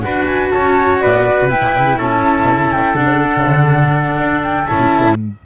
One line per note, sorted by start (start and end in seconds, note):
0.00 0.53 D4
0.00 1.48 F#4
0.00 0.52 B4
0.00 0.24 F#5
0.25 0.49 G#5
0.50 1.01 C#4
0.50 1.02 C#5
0.50 0.98 A5
0.99 1.50 B3
0.99 1.97 B4
0.99 1.48 D5
1.48 2.95 E4
1.48 1.98 E4
1.48 1.99 G5
1.97 2.95 C#4
1.97 5.14 A4
1.97 2.71 A5
2.71 2.95 G5
2.95 3.44 D4
2.95 4.66 D4
2.95 4.41 F#5
3.45 4.18 D3
4.18 4.67 D4
4.43 4.66 G5
4.66 5.15 C#4
4.66 5.15 E4
4.66 5.15 A5